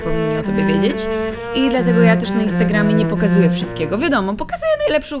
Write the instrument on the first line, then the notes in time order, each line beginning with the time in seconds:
cello
0.00 A3
0.44 G3
0.92 A3
1.33 A#3
1.78 F3
2.24 G3
2.49 F3
2.71 E3
3.15 F3
3.64 A#2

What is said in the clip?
powinni o tobie wiedzieć. I dlatego ja też na Instagramie nie pokazuję wszystkiego. Wiadomo, pokazuję najlepszą